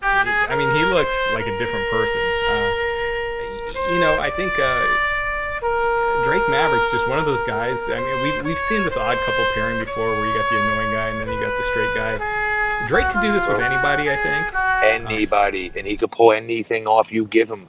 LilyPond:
\new Staff \with { instrumentName = "oboe" } { \time 4/4 \tempo 4 = 128 g'8 gis'8 ais'4 c''4 ais'4~ | ais'1 | c''4 d''2. | ais'1~ |
ais'4 c''4 cis''4 c''4~ | c''4 cis''2. | b'2 gis'4. fis'8 | f'4 fis'4 gis'4 fis'4 | }